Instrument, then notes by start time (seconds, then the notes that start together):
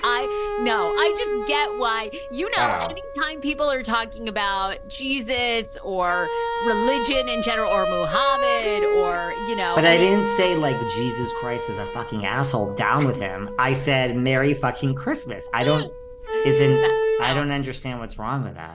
violin
0.00 G#4
2.02 C#5
6.09 A#4
7.12 D#5
8.11 C#5
8.63 G#4
9.15 A#4
12.19 B4
16.26 A4